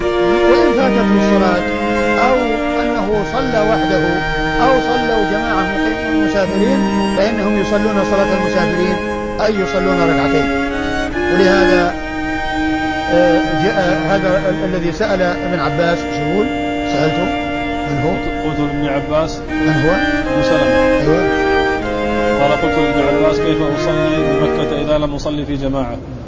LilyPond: <<
  \new Staff \with { instrumentName = "violin" } { \time 4/4 \tempo 4 = 77 d''4 dis''4 f''2 | g''1~ | g''16 ais''4 gis''2~ gis''8.~ | gis''16 f''4. fis''8 gis''4 g''8.~ |
g''2.~ g''16 f''8.~ | f''1~ | f''4 g''4 gis''4 g''4 | f''2 dis''2 | }
  \new Staff \with { instrumentName = "violin" } { \time 4/4 ais'2 c''4 ais'4~ | ais'1~ | ais'4~ ais'16 c''2~ c''8.~ | c''16 gis'2 ais'4.~ ais'16~ |
ais'1~ | ais'1~ | ais'2 c''4 g'4 | c''4 ais'8 gis'4 f'8 g'4 | }
  \new Staff \with { instrumentName = "viola" } { \time 4/4 f'4 dis'2 d'4 | dis'1~ | dis'1~ | dis'16 cis'4. dis'8 f'4 dis'8.~ |
dis'2.~ dis'16 d'8.~ | d'1~ | d'4 dis'2.~ | dis'4 d'4 dis'4 ais4 | }
  \new Staff \with { instrumentName = "cello" } { \time 4/4 ais4 g4 gis4 ais4 | dis2. dis'4~ | dis'16 g4 gis2~ gis8.~ | gis16 cis'2 d'4 dis'8.~ |
dis'4~ dis'16 dis2 ais8.~ | ais1~ | ais4 dis'8 d'8 c'4 ais4 | gis4 ais4 dis2 | }
>>